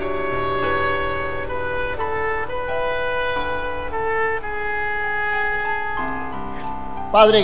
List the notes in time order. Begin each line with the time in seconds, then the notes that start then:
0.00 C#5
1.48 B4
1.97 A4
2.49 B4
3.91 A4
4.42 G#4